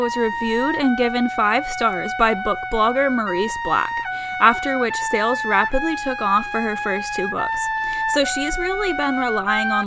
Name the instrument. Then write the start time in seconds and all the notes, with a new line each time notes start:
trumpet
0.00 A#5
0.82 F#5
3.26 A#5
4.04 F#5
4.89 A5
5.71 G#5
7.37 A5
8.22 F#5
9.45 G5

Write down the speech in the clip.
was reviewed and given five stars by book blogger Maryse Black, after which sales rapidly took off for her first two books. So she's really been relying on